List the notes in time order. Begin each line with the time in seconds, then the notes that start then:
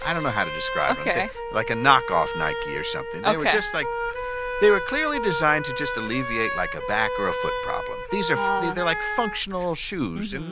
0.00 C5
1.34 A#4
3.45 G#4
3.80 A#4
4.14 B4
5.12 A#4
5.47 B4
6.10 C#5
6.79 B4
8.08 A#4
8.76 G#4